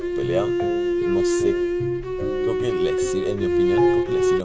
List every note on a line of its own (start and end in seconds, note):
0.00 2.02 F4
2.03 3.37 F#4
3.38 4.05 F4
4.06 4.40 F#4